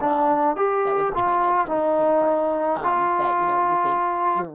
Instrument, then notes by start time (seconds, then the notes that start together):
trombone
0.00 D4
0.56 G4
1.14 F4
1.67 D#4
2.83 F4